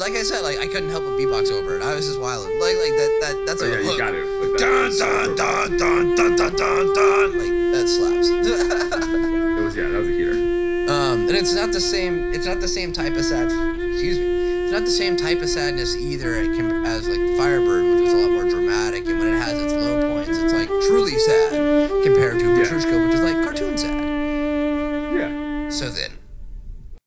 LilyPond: \new Staff \with { instrumentName = "viola" } { \time 4/4 \tempo 4 = 74 g'2. a'4 | g'2. f'4 | g'4 f'2 e'4 | f'1 |
e'4 f'2. | e'4 f'2~ f'8 e'8 | d'4 e'8 g'8 a'8 d'8 g'8 f'8 | e'4 d'2. | }